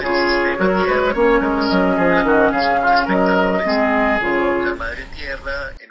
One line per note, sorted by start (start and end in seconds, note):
0.00 0.56 C#3
0.00 0.56 F4
0.00 0.57 G#4
0.00 1.67 C#5
0.56 0.87 F#3
0.56 1.12 F#4
0.56 0.86 A#4
0.86 1.14 G#3
0.86 1.13 B4
1.13 1.40 A#3
1.13 3.63 C#4
1.13 1.40 C#5
1.40 1.68 G#3
1.40 1.95 A#4
1.67 1.97 F#3
1.67 2.50 D#5
1.96 2.23 F3
1.96 2.23 G#4
2.23 2.51 D#3
2.23 2.51 F#4
2.51 3.06 C#3
2.51 2.79 G#4
2.51 3.07 F5
2.81 3.05 F4
3.05 3.63 F#3
3.05 3.61 A#4
3.05 4.19 D#5
3.63 4.19 G#3
3.63 4.19 C4
3.63 4.77 G#4
4.19 4.75 C#3
4.19 4.76 F4
4.19 4.75 C#5